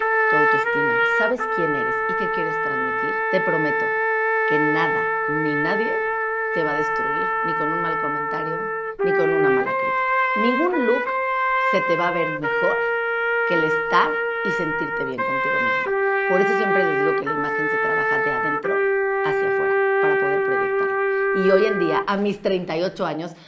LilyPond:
\new Staff \with { instrumentName = "trumpet" } { \time 4/4 \tempo 4 = 87 a'4 ais'4 a'2~ | a'1~ | a'1~ | a'4 g'4 c''4. b'8 |
c''2 ais'2~ | ais'2 c''4 g'4~ | g'4 a'2 g'4~ | g'1 | }